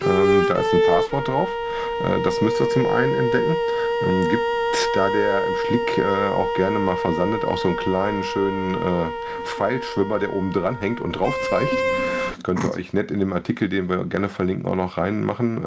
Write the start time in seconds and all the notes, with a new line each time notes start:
0.01 G4
0.55 A4
1.10 A#4
11.24 C5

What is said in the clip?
Ähm, da ist ein Passwort drauf. Äh, das müsst ihr zum einen entdecken. Ähm, gibt da der im Schlick äh, auch gerne mal versandet, auch so einen kleinen, schönen äh, Pfeilschwimmer, der oben dran hängt und drauf zeigt. Könnt ihr euch nett in dem Artikel, den wir gerne verlinken, auch noch reinmachen.